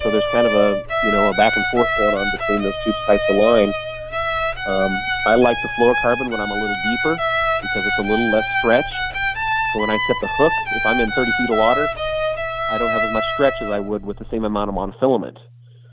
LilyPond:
\new Staff \with { instrumentName = "violin" } { \time 4/4 \tempo 4 = 138 d''2 e''4 fis''4 | e''4 fis''8 e''8 dis''2~ | dis''4. e''4 fis''4.~ | fis''8 gis''2 fis''4.~ |
fis''8 e''4 fis''4 g''4.~ | g''8 fis''8 g''8 a''4 b''4 a''8~ | a''8 g''4 fis''4 e''4 dis''8~ | dis''8 e''2.~ e''8 | }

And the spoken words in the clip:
So there's kind of a you know a back and forth going on between those two types of line. Um, I like the fluorocarbon when I'm a little deeper because it's a little less stretch. So when I set the hook, if I'm in 30 feet of water, I don't have as much stretch as I would with the same amount of monofilament.